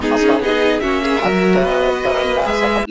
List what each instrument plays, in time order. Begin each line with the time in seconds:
0.00 cello G#3, viola B3, violin D#4 G#4
0.20 cello A#3, viola C#4
0.38 cello B3, viola D#4, violin G#4 D#5
0.79 cello A#3, viola C#4, violin F#4 E5
1.02 violin G#4
1.19 cello F#3, viola F#4, violin A#4
1.62 cello B3, violin B4 D#5
2.05 cello A#3
2.44 cello G#3, viola G#4, violin E5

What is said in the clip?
حصل حتى ترى الناس قد